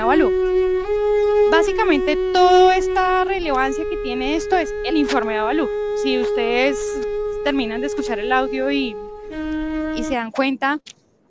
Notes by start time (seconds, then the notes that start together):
0.00 F#4
0.84 G#4
1.67 F#4
3.41 G#4
9.30 D#4